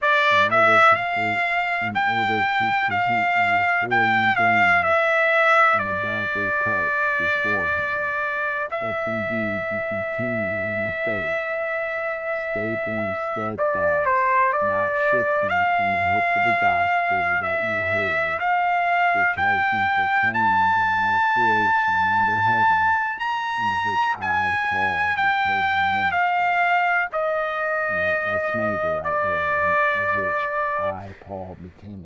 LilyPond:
\new Staff \with { instrumentName = "trumpet" } { \time 4/4 \tempo 4 = 62 d''8 e''8 f''4 g''4 f''4 | g''8 f''8 e''4 d''2~ | d''4 e''2.~ | e''2 d''8 c''8 d''4 |
f''2 e''4 f''4 | g''4 a''2. | ais''4 gis''4 g''4 f''4 | dis''2 d''2 | }